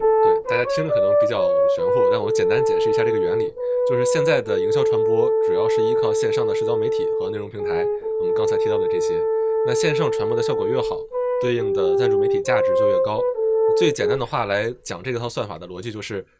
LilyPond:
\new Staff \with { instrumentName = "horn" } { \time 4/4 \tempo 4 = 135 a'4 b'8 cis''8 d''4 cis''4 | b'4 a'2. | b'2 a'2~ | a'1~ |
a'4 gis'4 a'2~ | a'1~ | a'4 b'4 g'2 | c''4. b'8 a'4. gis'8 | }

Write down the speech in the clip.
对大家听着可能比较玄乎，但我简单解释一下这个原理，就是现在的营销传播主要是依靠线上的社交媒体和内容平台，我们刚才提到的这些。那线上传播的效果越好，对应的赞助媒体价值就越高。最简单的话来讲，这套算法的逻辑就是。